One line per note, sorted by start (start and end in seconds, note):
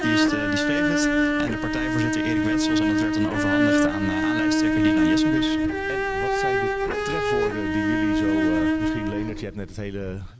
0.00 0.27 D#4
0.27 1.47 D4
1.50 3.30 D#4
3.34 3.89 D4
3.89 5.69 D#4
5.69 6.89 G4
6.91 7.50 G#4
7.50 9.30 D#4